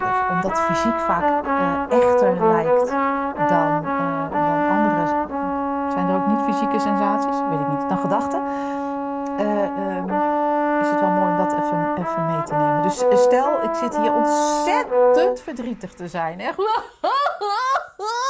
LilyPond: \new Staff \with { instrumentName = "trombone" } { \time 4/4 \tempo 4 = 125 fis'4 e'4. d'8 cis'4 | b4 a8 b8 cis'4 d'4 | cis'4 d'2 cis'4~ | cis'1~ |
cis'1~ | cis'4 d'2.~ | d'4 e'4 d'4 b4 | e'4 d'2 b4 | }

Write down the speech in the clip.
omdat fysiek vaak echter lijkt dan, eh, dan andere... Zijn er ook niet fysieke sensaties? Weet ik niet. Dan gedachten. Eh, ehm, is het wel mooi om dat even, even mee te nemen. Dus stel, ik zit hier ontzettend verdrietig te zijn. Echt.